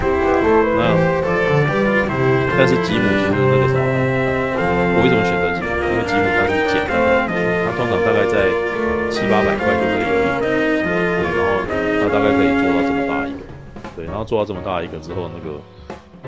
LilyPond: <<
  \new Staff \with { instrumentName = "trumpet" } { \time 4/4 \tempo 4 = 144 c''2. d''4~ | d''4 c''2 b'4 | c''4 e''2 f''4~ | f''4. d''8 dis''8 f''4 g''8~ |
g''8 f''4 dis''4 d''4.~ | d''2 dis''4 f''4~ | f''4 dis''2 cis''4 | dis''4 f''2. | }
  \new Staff \with { instrumentName = "horn" } { \time 4/4 g'4 a'8 b'8 c''2 | b'4 g'4 a'4 g'4~ | g'2. a'4~ | a'4. f'4 ais'4.~ |
ais'8 c''4 a'4 ais'4.~ | ais'2. c''4 | ais'2 a'4 ais'4 | gis'1 | }
  \new Staff \with { instrumentName = "cello" } { \time 4/4 e'2 g'4 a'4 | g'8 f'8 e'4 f'8 e'8 d'4 | c'1~ | c'4. ais4. f'8 dis'8 |
d'8 c'4 f'2~ f'8~ | f'2 g'4 f'8 dis'8 | cis'4 dis'4 f'2 | dis'4 cis'2. | }
  \new Staff \with { instrumentName = "double bass" } { \time 4/4 c'8 b8 a4 e4 f8 d8 | g4 c4 f4 g4 | c2. f4~ | f4. ais8 c'8 d'4 dis'8~ |
dis'8 a4 f4 ais4.~ | ais4 a4 g4 a4 | ais4 c'4 f4 ais4 | c'4 cis'2. | }
>>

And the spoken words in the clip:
对，那但是吉姆其实那个什么，我为什么选择吉姆？因为吉姆它是简单的 NG，它通常大概在 七八百块就可以有一盒。对，然后它大概可以做到这么大一个，对，然后做到这么大一个之后，那个